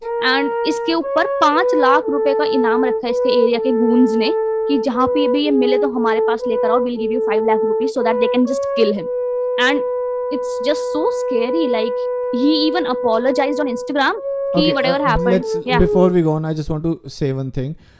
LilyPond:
\new Staff \with { instrumentName = "horn" } { \time 4/4 \tempo 4 = 119 ais'2 cis''4 b'4 | a'2 b'4 a'4~ | a'4.~ a'16 b'4 gis'4 a'16~ | a'8. b'4 a'2 b'16~ |
b'8. cis''4 b'2~ b'16~ | b'1~ | b'1 | cis''2 b'8 a'8 gis'4 | }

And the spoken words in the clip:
एंड इसके ऊपर पाँच लाख रुपए का इनाम रखा है इसके एरिया के गूंज ने कि जहाँ पे भी ये मिले तो हमारे पास लेकर आओ will give you five lakh rupees so that they can just kill him and it's just so scary like even apologized on Instagram. He Okay, whatever uh, happened. Let's yeah. before we go on, I just want to say one thing.